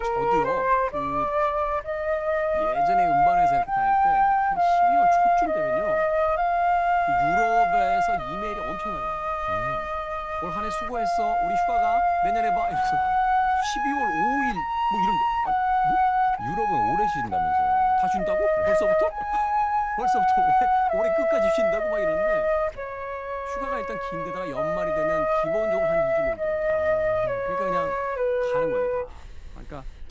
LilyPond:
\new Staff \with { instrumentName = "flute" } { \time 4/4 \tempo 4 = 66 ais'8 c''8 d''4 dis''4 f''4 | g''4 f''4 dis''4 f''4~ | f''4 dis''2. | f''2 fis''4 gis''4 |
ais''4 fis''4 gis''4 fis''4 | dis''4 gis''4 fis''4 e''4 | dis''4 cis''2 dis''4 | e''4 dis''4 cis''4 b'4 | }